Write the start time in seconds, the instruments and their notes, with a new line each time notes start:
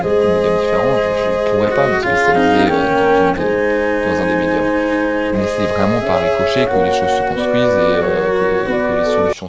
0.00 tuba G#3, cello G#4, horn C5, flute D#5
1.70 cello F#4
2.01 tuba C#4, cello F4, horn G#4, flute F5
2.35 tuba C4, cello D#4
2.67 tuba A#3, cello C#4, horn A#4, flute G5
3.35 tuba G#3, cello D#4, horn C5, flute G#5
5.33 cello G#4, flute D#5
6.00 tuba C#4, horn C#5, flute E5
6.66 tuba A#3, cello F#4, flute F#5
7.32 tuba B3, horn B4, flute D5
8.00 tuba F#3, horn A#4, flute C#5
8.66 tuba B3, horn B4, flute D5
9.02 horn A4